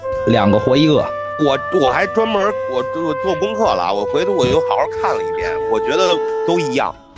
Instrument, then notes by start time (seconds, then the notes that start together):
horn
0.01 C5
0.95 D5
2.40 C5
3.88 B4
4.83 A4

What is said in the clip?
两个活一个。我我还专门我我做功课了，我回头我又好好看了一遍，我觉得都一样，